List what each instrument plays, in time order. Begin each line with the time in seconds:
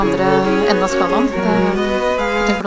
0.00 cello C#3, viola E4, violin G#4 C#5
0.19 viola F#4
0.25 violin A4
0.43 cello C#4, viola E4, violin G#4
0.65 cello B3, viola D#4
0.87 cello A#3, viola C#4, violin F#4
1.07 cello G#3, violin G#4
1.31 cello F#3, viola F#4, violin A#4
1.73 cello B3, violin B4 D#5
2.17 cello G#3, viola G#4, violin F5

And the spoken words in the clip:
andre enden av skalaen. Eh, hva tenker